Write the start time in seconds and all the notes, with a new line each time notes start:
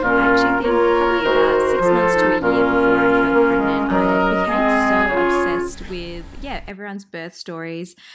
0.00 A#2 C#4 F4 A#4
0.61 A#3 F4 A#4 C#5
1.23 D#3 F#4 C5
1.79 F3 F4 A4
2.14 D#4
2.39 A#2 C#4 F4 A#4
3.33 A#3
3.57 G#3
3.88 F#3 A#4 D#5
4.47 G#3 C4 G#4
5.07 C#3 F4 C#5